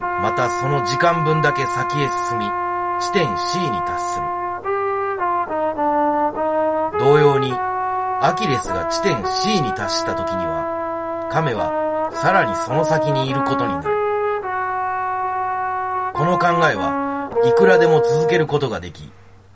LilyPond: \new Staff \with { instrumentName = "trombone" } { \time 4/4 \tempo 4 = 104 f'1~ | f'1 | g'4 f'8 dis'8 d'4 dis'4 | gis'4 fis'2 e'4 |
fis'4 e'2. | dis'4 e'4 dis'4 cis'4 | gis'4 fis'2. | f'4 cis'4 ais2 | }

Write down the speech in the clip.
またその時間分だけ先へ進み、地点 C に達する。同様に、アキレスが地点 C に達した時には、カメはさらにその先にいることになる。この考えはいくらでも続けることができ、